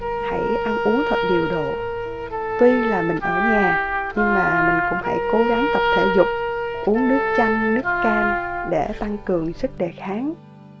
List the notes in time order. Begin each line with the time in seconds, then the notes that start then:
0.00 A#4
2.30 A4
3.20 G4
4.15 F4
5.03 A#4
6.94 A4
7.83 F4